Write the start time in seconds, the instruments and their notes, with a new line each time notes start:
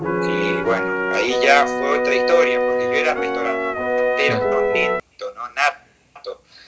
0.00 tuba F3, trombone C#4, horn G#4, trumpet B4
0.62 tuba F#3, horn F#4, trumpet A#4
1.26 tuba B3, trombone B3, trumpet D#5
3.13 tuba A#3, trombone C#4, trumpet F#5
3.45 trumpet E5
3.74 tuba B3, trombone B3, trumpet D#5
4.38 tuba G#3, horn G#4, trumpet E5
4.70 tuba F#3, horn A4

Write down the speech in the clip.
Y bueno, ahí ya fue otra historia, porque yo era restaurantero neto, no nato.